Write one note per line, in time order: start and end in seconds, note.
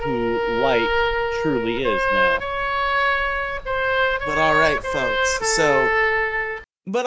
0.00 1.80 A#4
1.84 2.40 C5
2.40 3.60 C#5
3.65 4.19 C5
4.19 4.79 C#5
4.83 5.40 C5
5.40 6.60 A4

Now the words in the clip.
who Light truly is now. But all right, folks. So, but